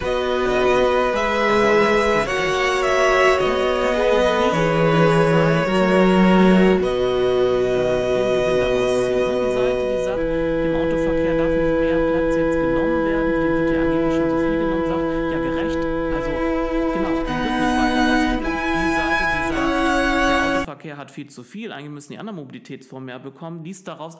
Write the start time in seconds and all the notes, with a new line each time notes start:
0.00 B3 F#4 B4 D#5
1.12 G#3 G#4 E5
2.25 A#3 F#4 C#5 F#5
2.82 E5
3.39 B3 D#5
3.93 G#4 B4
4.25 A4
4.51 E3 G#4 C#5
5.65 F#3 F#4 A#4
6.80 B2 B4 D#5
10.15 E3 E4 G#5
16.14 E4
17.25 B3 D#4 F#5
18.38 E4 G#5
19.51 C#4 C#5 F#5